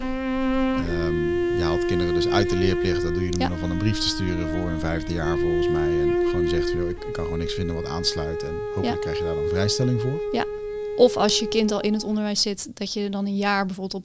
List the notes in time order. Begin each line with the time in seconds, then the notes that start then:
0.00 C4
0.87 F4
3.49 D#4
5.21 F4
6.97 G#4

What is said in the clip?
ehm je haalt kinderen dus uit de leerplicht. Dat doe je door Ja. middel van een brief te sturen voor een vijfde jaar volgens mij. En gewoon zegt van joh, ik, ik kan gewoon niks vinden wat aansluit. En hopelijk Ja. krijg je daar dan vrijstelling voor. Of als je kind al in het onderwijs zit, dat je dan een jaar bijvoorbeeld